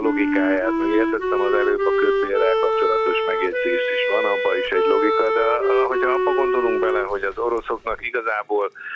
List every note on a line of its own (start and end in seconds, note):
0.00 0.59 D4
0.61 1.18 E4
1.18 1.76 F#4
1.76 2.32 G4
2.32 3.49 A4
3.51 4.68 B4
4.71 5.59 A4
5.59 5.88 G4
5.89 7.06 F#4